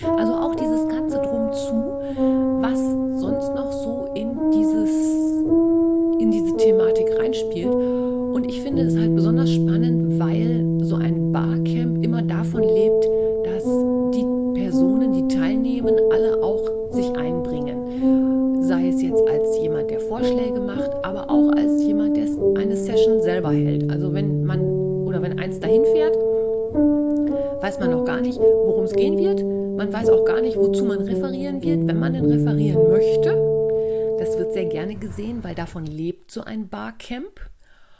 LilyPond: \new Staff \with { instrumentName = "tuba" } { \time 4/4 \tempo 4 = 55 e'8 dis'8 cis'4 c'4 cis'4 | dis'4 e'4 a4 b4 | e2.~ e8 a8~ | a8 b4 c'4 a4 b8~ |
b8 c'4 a4 b8 cis'8 d'8~ | d'8 g8 a8 d4 fis4 a8~ | a8 d'8 cis'8 b8 a8 g4 a8 | g8 fis8 e8 d8 a2 | }